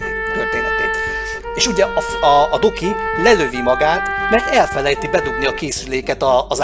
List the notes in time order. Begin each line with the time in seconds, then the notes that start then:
0.00 A4
1.43 A#4
2.82 A4
3.53 G4
4.93 A4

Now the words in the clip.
történetét. És ugye a, a, a doki lelövi magát, mert elfelejti bedugni a készüléket a, az